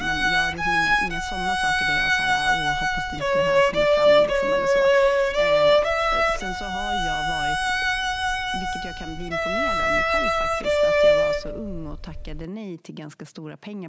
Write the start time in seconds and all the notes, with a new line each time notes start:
0.00 F#5
0.57 G#5
1.10 F#5
3.20 C#5
3.74 D5
4.28 C#5
5.33 D5
5.84 E5
6.40 F#5
9.30 E5
10.64 D5